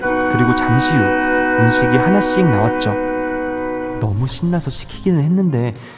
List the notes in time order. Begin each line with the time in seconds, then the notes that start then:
0.00 B2 D#4 F#4 B4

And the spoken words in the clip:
그리고 잠시 후 음식이 하나씩 나왔죠. 너무 신나서 시키기는 했는데